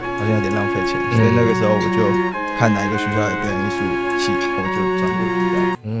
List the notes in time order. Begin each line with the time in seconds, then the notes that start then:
0.00 C#4 F4 C#5 G#5
1.17 F#3 F#4 A#5
1.76 F4
2.32 G#3 D#4 C5 G#5
2.91 F#5
3.45 C#4 F4 C#5 G#5
4.62 F#3 F#4 A#5
5.17 F4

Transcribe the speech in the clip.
好像有点浪费钱，所以那个时候我就开看哪一个学校有表演艺术系，我就转过去这样，嗯。